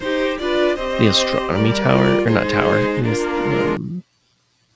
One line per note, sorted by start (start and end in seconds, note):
0.00 0.38 D#4
0.00 0.39 D#4
0.00 0.41 G4
0.00 0.37 C5
0.38 0.76 D4
0.38 0.77 F4
0.38 0.75 B4
0.38 0.75 D5
0.75 1.50 C4
0.75 1.91 G4
0.75 1.51 C5
0.75 1.51 D#5
1.50 2.26 G3
1.50 2.25 A#4
1.50 2.26 D5
1.91 2.29 F4
2.25 3.05 G#3
2.25 3.03 D#4
2.25 3.01 G#4
2.25 3.02 C5
3.03 3.43 A#3
3.03 3.77 D4
3.03 3.77 F4
3.03 3.77 A#4
3.43 3.77 G#3